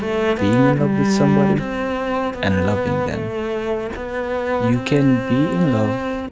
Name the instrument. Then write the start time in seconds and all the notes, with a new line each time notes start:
cello
0.00 A3
0.37 B3
0.78 G3
1.58 C4
2.34 B3
3.11 A3
3.95 B3
4.73 C4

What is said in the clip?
being in love with somebody and loving them. You can be in love,